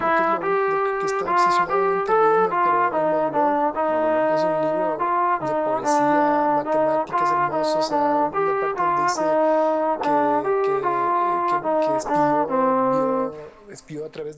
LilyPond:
\new Staff \with { instrumentName = "trombone" } { \time 4/4 \tempo 4 = 144 e'4 g'2 f'4 | g'4 a'4 f'4 dis'4 | d'4 dis'2. | f'4 dis'4 d'2 |
dis'4 f'4 dis'4 d'4 | g'4 f'4 dis'2 | d'4 g'4 f'2 | dis'4 d'4 c'2 | }